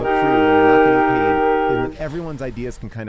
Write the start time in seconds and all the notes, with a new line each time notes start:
0.00 D#3 D#4 G4 A#4